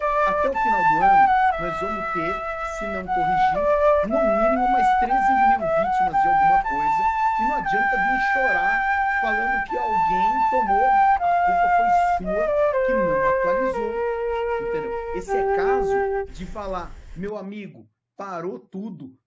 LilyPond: \new Staff \with { instrumentName = "flute" } { \time 4/4 \tempo 4 = 118 d''4 a''4 g''8 fis''8 e''4~ | e''2 fis''4 d''4 | e''4 fis''4 g''4 e''8 fis''8 | g''4 a''2 g''4~ |
g''2. a''4~ | a''4 g''4 f''2 | dis''8 d''8 c''2 ais'4~ | ais'2 g'2 | }